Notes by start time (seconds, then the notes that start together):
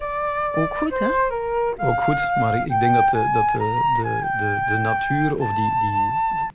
0.00 D5
0.90 C5
1.30 A#4
1.77 F5
2.69 G5
3.13 G#5
3.58 A#5
4.03 G#5
4.23 G5
5.39 A5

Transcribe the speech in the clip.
Ook goed, hè? Ook goed, maar ik, ik denk dat, de, dat de, de, de, de natuur of die, die,